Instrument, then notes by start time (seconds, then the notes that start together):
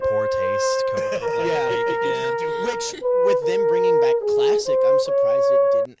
horn
0.00 C5
1.21 A#4
3.01 B4
3.42 A#4
4.21 G#4
4.65 C5
5.05 C#5